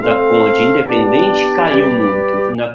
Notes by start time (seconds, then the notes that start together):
0.00 A3 C4 A4 F5
0.86 B3 D4 G4 D5
1.69 G3 G4 B4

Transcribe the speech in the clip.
da Conde independente caiu muito. Na